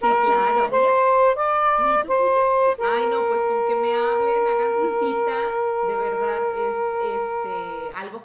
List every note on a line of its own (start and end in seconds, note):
0.01 0.70 A#4
0.71 1.35 C5
1.35 2.04 D5
2.07 2.76 C5
2.77 7.94 A#4